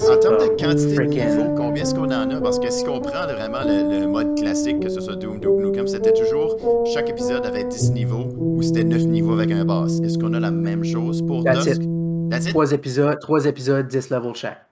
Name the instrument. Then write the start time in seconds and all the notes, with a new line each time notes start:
tuba
0.00 A3
0.59 D3
1.19 D4
1.80 C4
2.40 B3
3.00 C#4
3.60 D4
4.78 F#3
5.43 G3
6.00 A3
6.62 A#3
7.18 B3
7.80 B2
8.37 E3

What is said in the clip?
En termes de quantité freaking- de niveau, combien est-ce qu'on en a? Parce que si on prend vraiment le, le mode classique, que ce soit Doom, Duke Nukem, c'était toujours chaque épisode avait 10 niveaux ou c'était 9 niveaux avec un boss. Est-ce qu'on a la même chose pour That's Dusk? it. That's it? Trois épisodes, trois épisodes, 10 levels chaque.